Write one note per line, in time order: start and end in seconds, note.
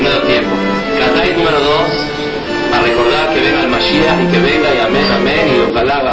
0.00 0.20 B3
0.00 0.81 D4
0.00 0.41 F#4
0.00 0.41 D5
0.20 0.40 A3
0.41 0.83 G3
0.41 0.84 B4
0.41 1.23 E5
0.81 1.24 A3
0.81 1.22 C#4
0.81 2.45 A4
1.22 2.45 D3
1.22 2.45 D4
1.22 2.46 F#5
2.45 2.83 D4
2.45 3.27 F4
2.45 3.27 D5
2.45 2.87 A5
2.83 3.65 A#3
2.83 3.27 A#5
3.27 3.68 E4
3.27 4.48 C5
3.27 3.68 G5
3.68 3.88 A3
3.68 4.91 F4
3.68 4.29 A5
3.88 4.07 G3
4.07 4.48 F3
4.29 4.47 G5
4.47 4.88 A#3
4.47 5.29 C#5
4.47 4.88 F5
4.88 5.29 G3
4.88 5.31 A#4
4.88 5.70 D#5
5.31 5.70 G#3
5.31 5.70 G#4
5.31 5.70 C5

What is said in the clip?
no da tiempo. Kazay número dos, para recordar que venga el Mashiach y que venga y amén, amén, y ojalá,